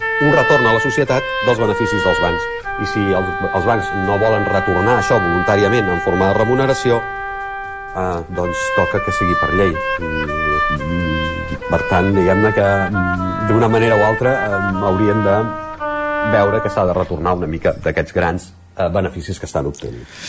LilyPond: \new Staff \with { instrumentName = "oboe" } { \time 4/4 \tempo 4 = 114 a'2 c''4 ais'4~ | ais'4 g'2.~ | g'1~ | g'1 |
c''4 d''4. c''8 b'8 d''8~ | d''8 c''4. b'4 a'4 | g'8 f'8 e'4 a'4 g'8 f'8 | dis'2 d'2 | }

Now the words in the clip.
un retorn a la societat dels beneficis dels bancs. I si els, els bancs no volen retornar això voluntàriament en forma de remuneració, eh, doncs toca que sigui per llei. I, mm, per tant, diguem-ne que mm, d'una manera o altra eh, haurien de veure que s'ha de retornar una mica d'aquests grans eh, beneficis que estan obtenint.